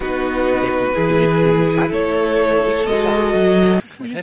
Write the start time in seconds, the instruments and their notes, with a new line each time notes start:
0.00 cello B3, viola D#4, violin F#4 B4
0.93 cello E3, viola E4, violin G#4
1.89 cello A3, violin A4 C#5
2.86 cello G#3, viola F#4, violin D#5
3.34 cello F#3